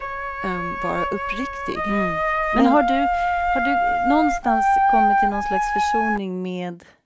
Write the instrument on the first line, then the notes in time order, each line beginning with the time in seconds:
flute
0.00 C#5
1.74 D#5
2.64 F5
4.42 G5
5.29 G#5